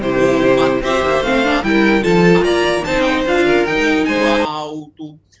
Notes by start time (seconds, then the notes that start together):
0.00 C3 E4 G4 C5
0.81 C4 G4 C5 E5
1.02 A#3
1.19 A3 C4 F5
1.43 D4
1.63 G3 E4 A#4 G5
2.01 F3 F4 A4 A5
2.41 A#3 D5 A#5
2.84 C4 D#4 C5 A5
3.01 G5
3.25 D4 F4 F5
3.45 A#4
3.66 D#4 G5
4.05 G#3 C5 G#5